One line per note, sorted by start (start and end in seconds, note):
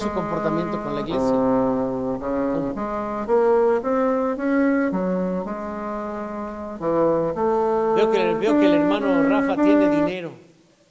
0.00 1.06 G#3
1.09 2.18 C3
2.19 2.74 C#3
2.75 3.26 G#3
3.26 3.81 A#3
3.82 4.36 C4
4.36 4.91 C#4
4.91 5.44 F#3
5.44 6.79 G#3
6.79 7.34 E3
7.35 8.44 A3
8.45 8.99 D4
8.99 9.53 C#4
9.56 10.10 D4